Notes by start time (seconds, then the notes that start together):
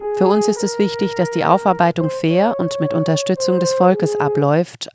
0.00 G#4
0.55 A#4
1.97 C5
2.27 C#5
3.36 C5
3.89 G#4